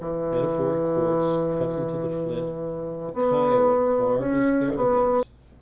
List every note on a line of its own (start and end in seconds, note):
0.00 3.13 E3
3.13 4.18 B3
4.18 4.71 C#4
4.76 5.23 B3